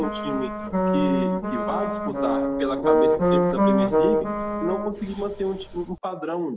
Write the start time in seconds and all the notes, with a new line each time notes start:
0.00 G#3
0.71 F#3
1.41 G#3
2.11 C#3
2.82 D#3
3.19 F3
3.55 G3
3.90 D#3
4.23 G#3